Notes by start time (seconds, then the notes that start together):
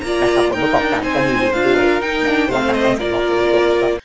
0.00 A#3 F4 A#5
0.06 D5
0.52 D#4 A#4 G5
0.79 D4
1.02 C4 C5 G#5
1.52 D4 F4 F5
1.75 A#4
2.01 D#4 G5
2.25 D4
2.47 A3 C4 C5 F5
2.73 D#5
2.98 A#3 F4 A#4 D5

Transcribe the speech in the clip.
นะครับผลประกอบการก็มีลุ้นด้วยนะเพราะว่าการตั้งสำรองจะลดลง แล้วก็